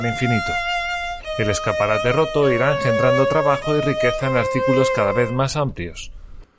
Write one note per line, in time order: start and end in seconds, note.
0.00 1.20 F5
1.24 2.42 D#5
2.42 3.62 C#5
3.62 4.21 D#5
4.21 5.41 C5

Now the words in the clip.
el infinito. El escaparate roto irá engendrando trabajo y riqueza en artículos cada vez más amplios.